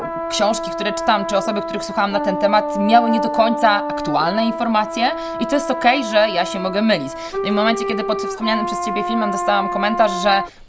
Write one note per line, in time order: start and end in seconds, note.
0.00 2.09 E4
2.09 4.20 D4
4.21 7.32 E4
7.32 8.37 G4
8.40 10.49 F4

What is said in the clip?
książki, które czytam, czy osoby, których słuchałam na ten temat, miały nie do końca aktualne informacje i to jest okej, okay, że ja się mogę mylić. No i w momencie, kiedy pod wspomnianym przez Ciebie filmem dostałam komentarz, że